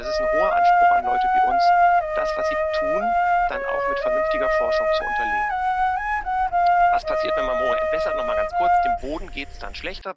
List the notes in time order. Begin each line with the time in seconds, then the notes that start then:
0.00 D#5
0.50 F5
1.01 F#5
1.50 F5
2.00 D#5
3.00 F5
3.51 C#5
4.01 D#5
5.00 G#5
5.50 F#5
5.96 G#5
6.23 F#5
6.50 F5
7.02 D#5
8.50 F5